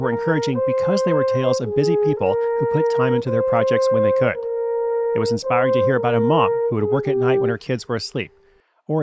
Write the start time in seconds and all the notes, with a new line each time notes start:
0.00 A#4
0.54 C5
1.63 G#4
2.16 A#4
3.25 C5
4.33 A#4
5.43 C5
5.94 A#4
6.77 G#4
7.03 G4